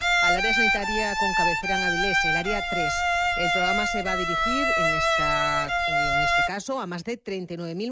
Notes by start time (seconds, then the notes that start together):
0.01 F5
0.37 G5
0.81 A5
1.63 G5
2.44 F5
4.05 E5
5.68 F5